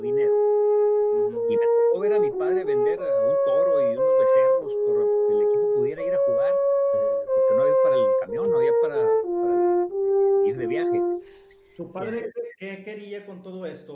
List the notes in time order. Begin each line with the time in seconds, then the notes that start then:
0.00 G#4
1.32 A#4
1.98 G#4
2.32 F#4
2.63 G#4
2.97 C#5
3.96 C5
4.62 G#4
5.96 C#5
7.26 C5
8.28 A#4
8.92 A4
9.23 F4
9.89 G4
10.56 F4